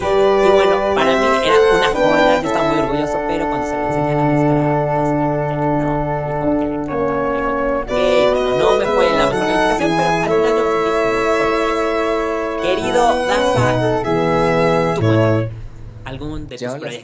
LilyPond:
<<
  \new Staff \with { instrumentName = "violin" } { \time 4/4 \tempo 4 = 124 d''2 e''4 fis''4 | g''4 e''4 fis''2~ | fis''1~ | fis''1~ |
fis''16 d''4 dis''4 e''4 fis''8.~ | fis''16 gis''4 e''2~ e''8.~ | e''2 fis''2~ | fis''4 e''2 cis''4 | }
  \new Staff \with { instrumentName = "flute" } { \time 4/4 b'2 c''2 | b'4 a'2.~ | a'1~ | a'2~ a'16 cis''4.~ cis''16~ |
cis''16 b'2. a'8.~ | a'16 gis'4 cis''2~ cis''8.~ | cis''2~ cis''8 a'8 b'4~ | b'8 a'8 gis'2 e'4 | }
  \new Staff \with { instrumentName = "horn" } { \time 4/4 g'2. a'4 | d'4 e'4 d'2~ | d'1~ | d'2~ d'16 cis'4.~ cis'16~ |
cis'16 fis'2 b8 cis'8 dis'8.~ | dis'16 e'2.~ e'8.~ | e'2.~ e'8 cis'8 | dis'4 b2 a4 | }
  \new Staff \with { instrumentName = "tuba" } { \time 4/4 g2 c'4 a4 | b4 cis'4 d'2 | d1~ | d4~ d16 d'4 ais4.~ ais16~ |
ais16 b4. a8 gis4 fis8.~ | fis16 e4 a2~ a8.~ | a2~ a8 fis8 b4 | b,4 e2 a,4 | }
>>